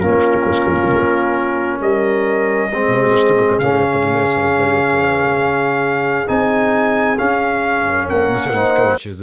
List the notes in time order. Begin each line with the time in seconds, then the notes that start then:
0.00 A#3 C#4 F4 A#4
1.80 G3 A#4 D#5
2.71 G#3 C4 G#4
3.58 C#3 C#4 F5
6.27 C4 D#4 G#5
7.18 C#4 F5
8.08 A#3 A#4 F#5
8.53 D#4 C5